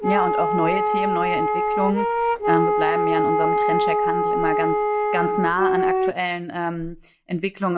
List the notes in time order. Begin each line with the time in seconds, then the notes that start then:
0.00 G#4
1.92 A#4
2.39 G#4
5.53 F#4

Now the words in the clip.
Ja, und auch neue Themen, neue Entwicklungen. Ähm, wir bleiben ja in unserem Trendcheck-Handel immer ganz, ganz nah an aktuellen ähm, Entwicklungen